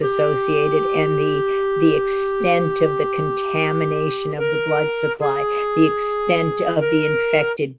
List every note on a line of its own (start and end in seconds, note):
0.00 4.37 G4
4.37 5.17 A#4
5.19 6.78 G#4
6.78 7.57 A#4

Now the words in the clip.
associated and the the extent of the contamination of the blood supply, the extent of the infected